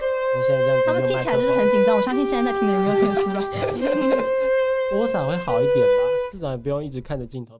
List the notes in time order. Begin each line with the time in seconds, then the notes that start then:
0.00 C5
1.25 B4
2.10 G4
3.79 C5
5.47 B4